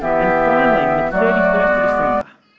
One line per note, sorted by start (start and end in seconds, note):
0.00 1.11 E3
0.00 1.12 B3
0.00 1.10 G4
0.00 1.12 E5
1.10 1.67 F#3
1.10 1.67 A3
1.10 2.21 F#4
1.10 2.21 D5
1.67 2.21 G#3
1.67 2.21 B3